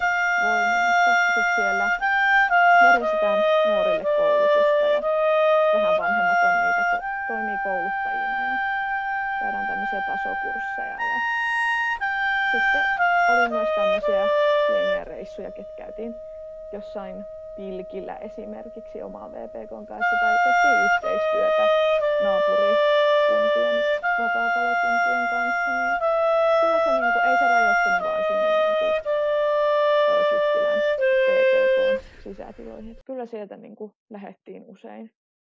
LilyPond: \new Staff \with { instrumentName = "clarinet" } { \time 4/4 \tempo 4 = 60 f''2 g''8 f''8 dis''4 | d''4 dis''4 f''4 g''4~ | g''2. ais''4 | g''4 f''8 dis''8 d''4 dis''4~ |
dis''1 | f''4 dis''4 d''2 | f''2 e''4 f''4 | dis''4 d''2 c''4 | }